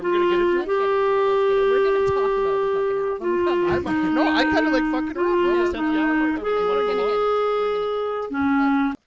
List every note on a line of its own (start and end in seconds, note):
0.00 0.64 F4
0.65 3.21 G4
3.21 3.83 F4
3.83 5.11 D#4
5.14 5.74 F4
5.74 6.38 D#4
6.41 8.30 G#4
8.30 8.94 C#4